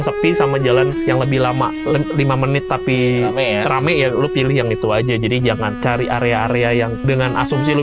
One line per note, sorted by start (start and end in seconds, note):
0.00 0.59 G#4
0.59 0.89 F#4
0.92 1.21 E4
1.21 2.41 D#4
2.42 5.40 F#4
5.40 7.20 B3
7.20 7.50 C#4
7.50 7.77 D4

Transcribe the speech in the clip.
sepi sama jalan yang lebih lama 5 menit tapi Rame ya. rame ya lu pilih yang itu aja. Jadi jangan cari area-area yang dengan asumsi lu